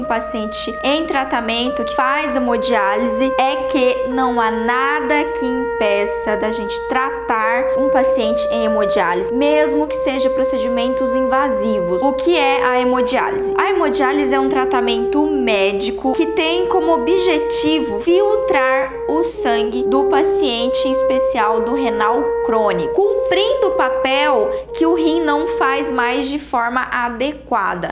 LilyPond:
\new Staff \with { instrumentName = "horn" } { \time 4/4 \tempo 4 = 73 dis''2 d''4 c''4~ | c''4 ais'2.~ | ais'4 c''4 d''4 ais'4 | c''2. b'4 |
g'2.~ g'8 a'8 | ais'2 c''4 ais'8 gis'8 | g'4 c''4 ais'2 | c''2 ais'2 | }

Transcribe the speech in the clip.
um paciente em tratamento que faz hemodiálise é que não há nada que impeça da gente tratar um paciente em hemodiálise, mesmo que seja procedimentos invasivos. O que é a hemodiálise? A hemodiálise é um tratamento médico que tem como objetivo filtrar o sangue do paciente, em especial do renal crônico, cumprindo o papel que o rim não faz mais de forma adequada.